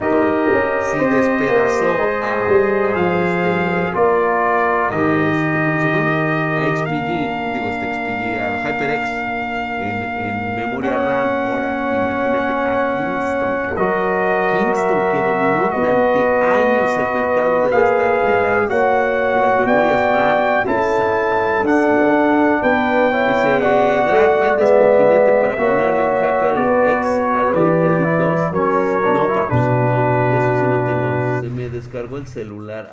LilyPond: <<
  \new Staff \with { instrumentName = "trumpet" } { \time 4/4 \tempo 4 = 61 dis''2. f''4 | d''4 dis''2 f''4~ | f''2. fis''4~ | fis''2 dis''4 e''4 |
dis''2 f''4 fis''4 | g''4 a''4 fis''4 g''4 | fis''4 e''2 d''8 cis''8 | d''4 cis''4 b'2 | }
  \new Staff \with { instrumentName = "horn" } { \time 4/4 ais'4 c''2. | ais'1~ | ais'2. cis''4~ | cis''2 ais'2 |
b'2. cis''4 | d''4 a'2 b'8 cis''8 | d''2 cis''4 b'4~ | b'4 ais'4 fis'2 | }
  \new Staff \with { instrumentName = "trombone" } { \time 4/4 g'2 gis'2 | f'4 g'2 d'4~ | d'2. cis'4~ | cis'2 fis'2~ |
fis'2 gis'4 fis'4~ | fis'4 e'4 d'4. e'8 | fis'4 b4 fis'2 | g'8 e'8 cis'8 d'16 e'16 d'2 | }
  \new Staff \with { instrumentName = "tuba" } { \time 4/4 dis'8 cis'8 c'8 ais8 gis8 g8 f4 | ais4 dis2 ais4~ | ais1~ | ais2 fis2 |
b2 ais8 gis8 ais4 | b4 cis'4 d'4 b4~ | b8 a8 gis4 ais4 b4 | e4 fis4 b,2 | }
>>